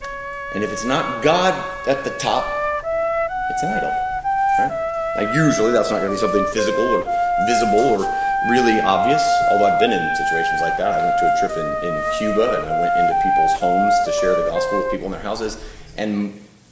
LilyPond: \new Staff \with { instrumentName = "flute" } { \time 4/4 \tempo 4 = 128 cis''1~ | cis''4 d''4 e''4 fis''4~ | fis''4 g''4 e''2~ | e''4 d''4 c''4 f''4~ |
f''4 g''2 f''4~ | f''4 g''2 f''4~ | f''8 dis''2~ dis''8 f''4 | g''4 f''4 d''4 c''4 | }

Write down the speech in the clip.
And if it's not God at the top, it's an idol. Right? Now, usually that's not going to be something physical or visible or really obvious, although I've been in situations like that. I went to a trip in, in Cuba and I went into people's homes to share the gospel with people in their houses, and